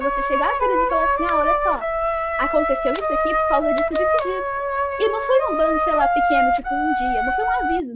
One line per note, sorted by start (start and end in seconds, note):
0.00 0.59 C#5
0.59 0.89 B4
0.89 1.16 C#5
1.16 1.76 D5
1.79 2.99 E5
2.99 3.59 D#5
3.60 3.90 E5
3.91 4.19 D#5
4.19 5.39 C#5
5.39 5.99 D#5
5.99 6.59 F5
6.63 7.80 F#5